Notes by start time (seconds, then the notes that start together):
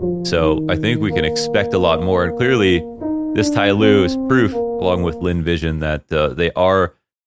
0.00 F3
0.36 D#3
1.09 A#3
3.00 D#4
3.38 D4
3.79 C4
4.52 A#3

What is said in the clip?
So, I think we can expect a lot more. And clearly, this TyLoo is proof, along with Lynn Vision, that uh, they are